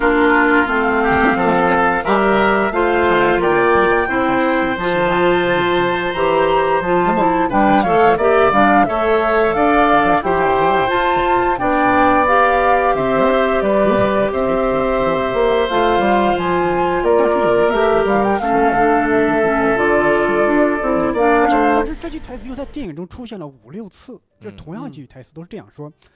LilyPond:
<<
  \new Staff \with { instrumentName = "flute" } { \time 4/4 \tempo 4 = 88 ais'4 f''2 e''4 | f''4 g''2 a''4~ | a''4 ais''4 a''4 g''8 f''8 | e''8 f''8 e''4 f''4 g''4 |
a''4 g''4 f''4 e''4 | d''4 e''2 f''4 | gis''4 d''4 e''8 f''16 g''16 f''4 | e''4 d''2 f''4 | }
  \new Staff \with { instrumentName = "oboe" } { \time 4/4 f'4. g'8 a'4 ais'4 | c''4 d''4 c''2~ | c''2. b'8 cis''8 | d''4 cis''4 d''4 c''4~ |
c''4 d''2 c''4 | b'4 c''2.~ | c''4 ais'2 a'4~ | a'2. d''8 c''8 | }
  \new Staff \with { instrumentName = "clarinet" } { \time 4/4 d'4 c'2 g'4 | f'2 e'4 f'4~ | f'4 g'4 f'8 e'8 d'8 a'8 | g'8 d'8 a'2 g'4 |
f'4 d'4 g'2~ | g'2. f'4~ | f'2 g'4 cis'8 d'8~ | d'8 cis'8 f'4. e'8 d'4 | }
  \new Staff \with { instrumentName = "bassoon" } { \time 4/4 ais4 a4 f4 g4 | a4 ais4 c'4 f4~ | f4 e4 f4 g8 a8 | ais8 g8 a4 d'4 e'4 |
f'4 b2 c'4 | g4 c'4. ais8 a8 g8 | f4 ais4 a8 g8 a4~ | a4 d4 d'8 c'8 ais8 a8 | }
>>